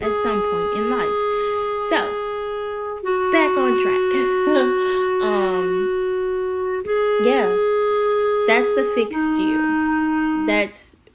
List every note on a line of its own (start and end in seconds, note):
0.01 3.02 G#4
3.02 6.82 F#4
6.84 9.10 G#4
9.10 10.62 D#4